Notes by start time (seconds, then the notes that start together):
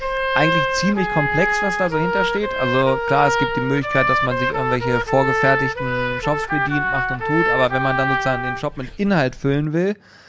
0.00 C5
0.95 G#4
1.90 A#4
2.42 C5
2.85 A#4
3.82 D5
4.29 C5
4.53 A4
4.80 A#4
5.06 A4
5.75 B4
6.22 A4
6.48 G4
6.69 F#4
7.20 A4
7.69 G4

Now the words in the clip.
eigentlich ziemlich komplex, was da so hintersteht. Also klar, es gibt die Möglichkeit, dass man sich irgendwelche vorgefertigten Shops bedient, macht und tut, aber wenn man dann sozusagen den Shop mit Inhalt füllen will